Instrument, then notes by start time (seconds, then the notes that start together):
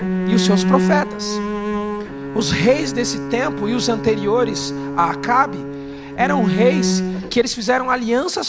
cello
0.00 F#3
1.01 G#3
2.08 C#3
6.18 F#3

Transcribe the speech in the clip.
e os seus profetas. Os reis desse tempo e os anteriores a Acabe eram reis que eles fizeram alianças